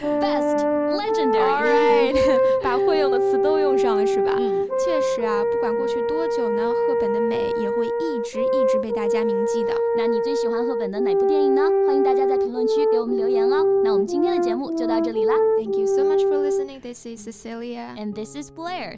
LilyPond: \new Staff \with { instrumentName = "horn" } { \time 4/4 \tempo 4 = 115 d'2 a'4 ais'4 | c''4 g'2.~ | g'4 c''4 ais'2~ | ais'1 |
c''4 ais'2.~ | ais'4 g'2. | a'4 g'2 f'4 | e'4 a'4 g'2 | }